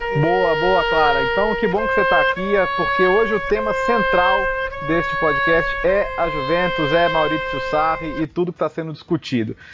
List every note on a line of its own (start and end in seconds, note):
0.00 1.75 A#4
1.76 2.35 C5
2.35 3.52 C#5
3.55 4.71 C5
4.71 5.87 C#5
5.87 8.22 C5